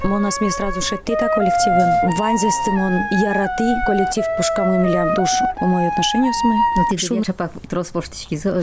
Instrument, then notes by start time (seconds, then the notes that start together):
flute
0.00 C#5
1.07 D#5
1.39 F5
2.07 A#5
2.76 G#5
3.45 F#5
4.15 E5
4.83 D#5
5.17 F#5
5.56 G#5
6.23 A#5